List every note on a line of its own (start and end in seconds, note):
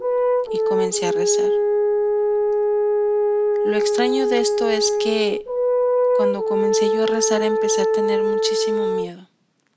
0.00 0.45 B4
0.46 0.90 A4
0.90 5.45 G#4
5.46 6.36 B4
6.36 9.09 A4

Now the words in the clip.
y comencé a rezar. Lo extraño de esto es que cuando comencé yo a rezar empecé a tener muchísimo miedo.